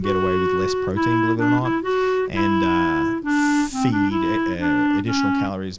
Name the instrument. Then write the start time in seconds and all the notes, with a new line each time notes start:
clarinet
0.02 F#4
0.93 E4
1.37 D4
1.62 E4
1.82 F#4
2.33 E4
3.22 D4
3.71 C4
3.90 D4
4.10 E4
4.58 D4
5.03 C#4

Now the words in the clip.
get away with less protein, believe it or not, and uh, feed uh, additional calories